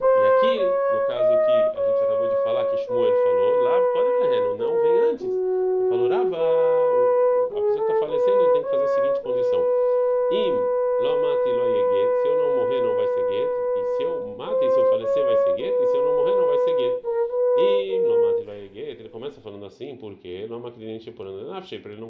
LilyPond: \new Staff \with { instrumentName = "horn" } { \time 4/4 \tempo 4 = 104 c''4 cis''4 dis''4 cis''4~ | cis''4 b'2. | ais'4 fis'2 b'4~ | b'4 gis'8 a'8 b'4 cis''4 |
b'1~ | b'1~ | b'4 c''4 cis''4 b'4~ | b'4. ais'8 b'4 ais'4 | }